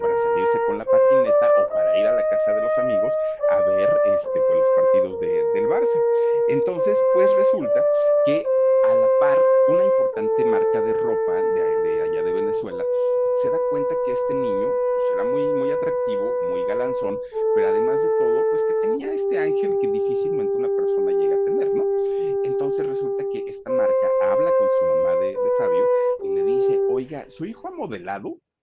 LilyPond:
\new Staff \with { instrumentName = "horn" } { \time 4/4 \tempo 4 = 71 ais'4 c''8 d''8 dis''2 | d''4 c''4 ais'2 | c''4 d''4 c''2 | a'2. b'4~ |
b'1~ | b'8 a'2 g'4.~ | g'1 | c''2 b'4 g'4 | }